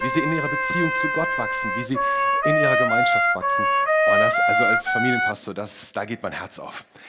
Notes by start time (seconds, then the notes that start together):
0.00 C5
1.94 C#5
2.41 D#5
2.88 F5
3.40 C#5
3.86 D#5
4.32 F5
4.85 F#5